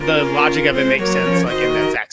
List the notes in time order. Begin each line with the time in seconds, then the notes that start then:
0.00 A#3 C#4 F4 A#4
0.70 G#3 C4 C5
0.98 F#3 A#3 A#4 C#5
1.22 F3 C#4
1.46 D#3 F#4 C5 D#5
1.73 A#4